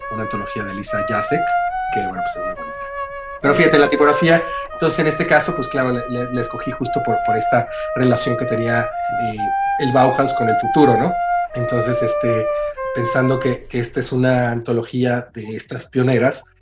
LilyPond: \new Staff \with { instrumentName = "flute" } { \time 4/4 \tempo 4 = 141 cis''2 dis''4 f''4 | fis''4 f''8 dis''8 cis''2 | dis''4 c''4 cis''4 dis''4~ | dis''1 |
f''2 dis''2~ | dis''4 f''4 g''4 gis''4 | f''4 g''4 f''4 dis''4 | d''2 c''2 | }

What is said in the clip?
Una antología de Lisa Jacek, que bueno, pues es muy bonita. Pero fíjate, la tipografía, entonces en este caso, pues claro, le, escogí justo por, por esta relación que tenía eh, el Bauhaus con el futuro, ¿no? Entonces, este, pensando que, que, esta es una antología de estas pioneras,